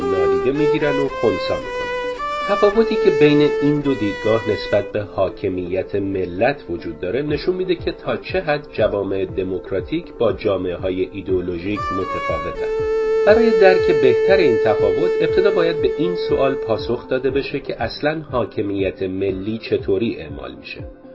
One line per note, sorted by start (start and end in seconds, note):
0.00 0.54 G4
0.54 0.80 A4
0.80 1.08 B4
1.09 1.62 C5
1.62 2.16 B4
2.17 2.72 D5
2.73 3.83 A4
3.85 4.91 B4
4.91 11.73 A4
11.75 12.01 D5
12.01 12.55 C#5
12.55 17.45 A4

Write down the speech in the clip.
نادیده می‌گیرن و خونسا می‌کنن. تفاوتی که بین این دو دیدگاه نسبت به حاکمیت ملت وجود داره نشون میده که تا چه حد جوامع دموکراتیک با جامعه های ایدئولوژیک متفاوتن. برای درک بهتر این تفاوت ابتدا باید به این سوال پاسخ داده بشه که اصلا حاکمیت ملی چطوری اعمال میشه.